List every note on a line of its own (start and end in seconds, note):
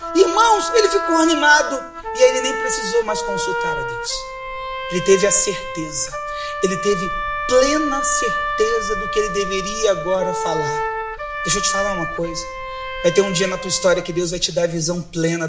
0.00 2.03 E4
2.03 3.05 A4
3.06 4.07 A#4
4.09 6.11 C5
6.11 10.17 D5
10.18 11.17 A4
11.17 12.19 D5
12.22 14.26 C5